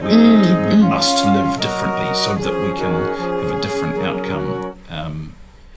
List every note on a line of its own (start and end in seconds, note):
0.00 0.79 C4
0.00 0.79 D#4
0.00 0.81 G#4
0.00 0.79 D#5
0.79 1.57 C#4
0.79 1.60 F4
0.79 1.58 F5
1.57 2.36 F#3
1.57 2.39 F#4
1.57 2.36 A#4
1.57 2.36 D#5
2.36 2.77 F3
2.36 4.76 C#4
2.36 3.93 G#4
2.36 2.76 G#4
2.77 3.16 D#3
2.77 3.16 F#4
3.16 3.55 F3
3.16 4.34 G#4
3.55 3.95 C#3
3.95 4.74 F#3
3.95 4.74 A#4
4.34 4.74 F#4